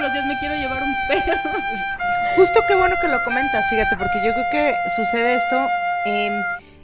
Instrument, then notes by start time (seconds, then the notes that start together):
trumpet
0.00 G5
1.98 F5
3.30 G5
3.99 F5